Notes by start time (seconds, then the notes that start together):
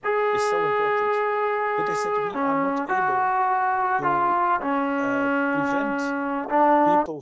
0.04 G#4
2.33 C#4
2.88 F#4
4.02 F4
4.61 C#4
6.49 D4